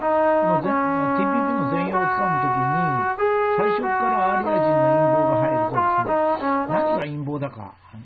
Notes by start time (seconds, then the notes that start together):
0.00 D#4
0.63 C#4
1.92 F#4
3.17 G#4
3.82 F#4
4.44 D#4
5.74 F4
6.07 D#4
6.39 C#4
6.68 D#4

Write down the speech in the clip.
この TPP の全容をつかむときに、最初からアーリア人の陰謀が入るとですね、何が陰謀だか